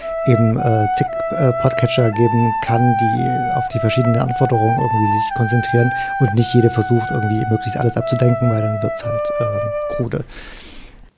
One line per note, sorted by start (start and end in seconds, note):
0.00 0.53 E5
0.54 1.07 F#5
1.07 2.11 E5
2.11 2.65 A5
2.65 3.16 G5
3.16 3.69 F#5
3.70 4.23 E5
4.24 4.51 F#5
4.51 4.77 G5
4.77 5.29 A5
5.29 6.35 G5
6.36 7.95 F#5
7.97 9.01 E5
9.01 10.07 D5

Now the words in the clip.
eben äh, zig äh, Podcatcher geben kann, die auf die verschiedenen Anforderungen irgendwie sich konzentrieren und nicht jede versucht, irgendwie möglichst alles abzudenken, weil dann wird's halt ähm, krude.